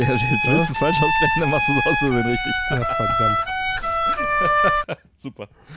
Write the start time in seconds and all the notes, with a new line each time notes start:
0.00 G#5
0.73 A5
1.42 G#5
2.10 F#5
2.80 E5
3.45 F#5
3.82 E5
4.16 D5